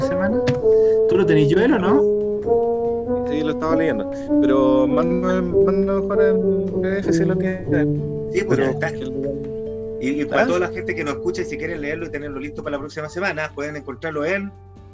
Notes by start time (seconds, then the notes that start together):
0.00 C#4
0.31 B3
0.61 A3
1.21 G#3
1.52 F#3
1.82 G#3
2.45 A#3
3.06 B3
3.70 C#4
4.27 D4
4.89 B3
5.52 G3
6.13 A3
6.42 G3
6.73 F#3
7.05 E3
7.33 F#3
7.68 D3
7.97 A3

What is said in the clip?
semana. ¿Tú lo tenéis, Joel, o no? Sí, lo estaba leyendo. Pero manda, mejor en PDF si lo tiene. Sí, pues está. Y, para ¿Ah? toda la gente que nos escucha y si quieren leerlo y tenerlo listo para la próxima semana, pueden encontrarlo en